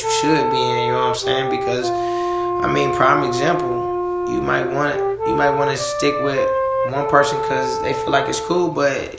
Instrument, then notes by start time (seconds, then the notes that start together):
saxophone
0.00 A4
1.18 G4
1.76 F4
4.89 G4
5.16 A4
5.76 D5
6.33 C5
6.93 A4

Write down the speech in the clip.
you should be in. You know what I'm saying? Because, I mean, prime example, you might want you might want to stick with one person because they feel like it's cool, but